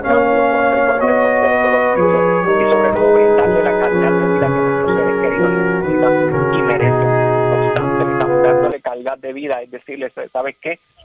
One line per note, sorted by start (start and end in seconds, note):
0.00 0.97 C#4
0.00 1.48 C#5
0.00 1.00 F5
0.06 1.00 A#3
1.00 1.96 B3
1.00 1.97 F#4
1.00 1.95 D#5
1.48 2.45 B4
1.95 2.43 F3
1.95 2.46 G#4
1.95 2.92 C#5
2.43 2.91 G3
2.43 3.90 D#4
2.43 2.94 A#4
2.91 3.40 G#3
2.91 5.36 G#4
2.91 4.86 B4
3.45 3.90 F#3
3.90 4.39 F3
3.90 5.84 C#4
4.40 4.86 C#3
4.86 5.34 F#3
4.86 5.82 A#4
5.36 5.83 F3
5.36 7.78 F#4
5.82 6.31 D#3
5.82 6.29 B3
5.82 6.30 B4
6.29 6.80 C#3
6.29 6.78 C#4
6.29 6.79 A#4
6.79 7.77 B2
6.79 7.78 D#4
6.79 8.72 G#4
7.77 8.72 C#3
7.77 8.24 C#4
7.77 8.72 F4
8.24 8.72 B3